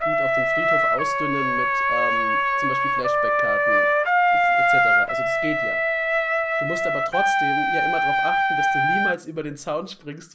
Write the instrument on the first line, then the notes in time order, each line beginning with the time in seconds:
trumpet
0.00 E5
0.98 C#5
3.03 D5
4.05 F5
5.08 E5
7.12 G5